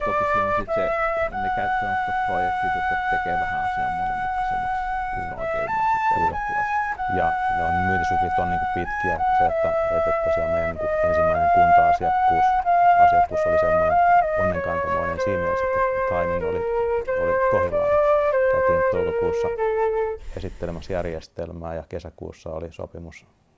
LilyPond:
\new Staff \with { instrumentName = "flute" } { \time 4/4 \tempo 4 = 95 d''4 e''4 fis''2~ | fis''1~ | fis''8 e''8 a''4 gis''4 fis''4~ | fis''2 gis''8 fis''8 e''4~ |
e''4 dis''4 f''4 fis''4 | f''4 dis''4 f''8 dis''8 cis''4 | c''2 ais'4 c''4 | d''4 c''4 ais'4 a'4 | }